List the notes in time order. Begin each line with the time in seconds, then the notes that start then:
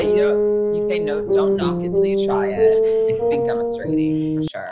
0.00 G#3
1.27 G3
1.60 F3
1.91 G3
2.55 A3
3.19 A#3
3.84 D#3